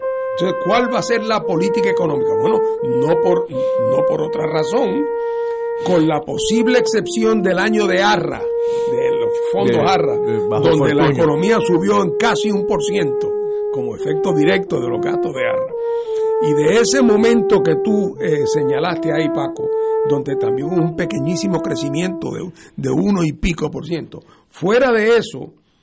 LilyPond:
\new Staff \with { instrumentName = "horn" } { \time 4/4 \tempo 4 = 86 c''2 ais'4 a'4 | ais'4 c''4 ais'2~ | ais'4 a'4 f'2 | ais'2 gis'2 |
ais'4 gis'2. | g'4 f'4 c''8 ais'8 a'4 | g'2 a'4 e'4 | a'4 g'8 f'8 e'2 | }